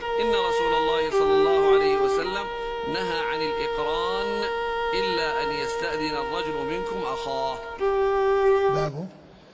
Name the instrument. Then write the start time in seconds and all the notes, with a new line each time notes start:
violin
0.00 A#4
1.11 G4
2.24 A#4
7.78 G4